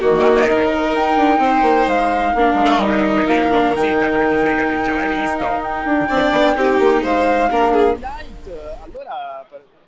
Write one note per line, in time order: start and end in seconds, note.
0.00 0.93 D#3
0.00 0.48 A#3
0.00 0.46 F#4
0.00 0.95 D#5
0.46 2.36 D#4
0.46 1.40 A#4
0.93 1.16 D#4
0.93 1.88 G5
1.16 1.38 D4
1.38 1.62 C4
1.38 2.32 C5
1.62 1.85 A#3
1.87 2.33 G#3
1.87 2.80 F5
2.32 2.54 A#3
2.32 2.81 D4
2.32 6.07 A#4
2.54 2.77 G#3
2.77 3.24 G3
2.77 3.51 D#4
2.77 3.27 D#5
3.27 3.74 A#3
3.27 3.74 F5
3.51 3.74 D4
3.75 5.16 D#3
3.75 6.10 D#4
3.75 5.38 G5
5.16 5.85 D#4
5.38 5.61 F5
5.62 7.03 G5
5.85 6.08 D4
6.08 6.31 C4
6.08 6.55 D4
6.08 6.54 D5
6.31 6.54 B3
6.55 6.79 C4
6.55 7.49 D#4
6.55 7.02 G4
6.79 7.02 A#3
7.02 7.50 G#3
7.02 7.49 C5
7.02 7.97 F5
7.50 7.97 A#3
7.50 7.97 D4
7.50 7.72 A#4
7.72 7.96 G#4